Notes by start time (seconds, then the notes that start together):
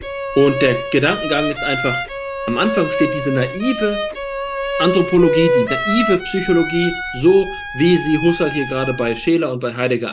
0.01 C#5
1.02 D#5
1.55 F5
2.08 C#5
3.59 D#5
4.14 C#5
5.19 B4
5.66 E5
6.19 F#5
7.24 G#5